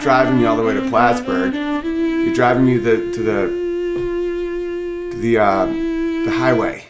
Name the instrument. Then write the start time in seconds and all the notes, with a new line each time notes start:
viola
0.00 D4
0.62 C4
0.93 B3
1.23 C4
1.52 D4
1.83 E4
2.46 F4
5.50 E4